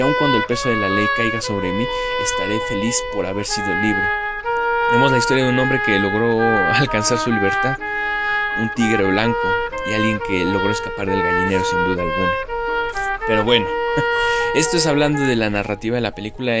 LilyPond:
\new Staff \with { instrumentName = "oboe" } { \time 4/4 \tempo 4 = 125 b'4 cis''2 b'4~ | b'2.~ b'16 gis'8.~ | gis'4~ gis'16 ais'2 gis'8.~ | gis'4~ gis'16 g'4 dis'4 g'8.~ |
g'16 gis'2 g'8 gis'8 ais'8.~ | ais'16 c''4 ais'4.~ ais'16 a'4 | ais'4 c''4 ais'4 g'8 a'8 | ais'2.~ ais'8 gis'8 | }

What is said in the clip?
aun cuando el peso de la ley caiga sobre mí, estaré feliz por haber sido libre. Vemos la historia de un hombre que logró alcanzar su libertad, un tigre blanco y alguien que logró escapar del gallinero sin duda alguna. Pero bueno, Esto es hablando de la narrativa de la película.